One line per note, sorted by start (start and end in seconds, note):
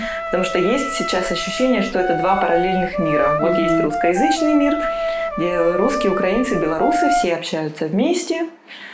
0.00 1.92 E5
1.92 2.89 F#5
2.92 3.38 D5
3.38 3.87 E5
3.88 4.12 F5
4.14 4.36 G5
4.36 5.30 E5
5.30 6.75 D5
6.77 7.25 F5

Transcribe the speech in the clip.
Потому что есть сейчас ощущение, что это два параллельных мира. Вот Мгм. есть русскоязычный мир, где русские, украинцы, белорусы все общаются вместе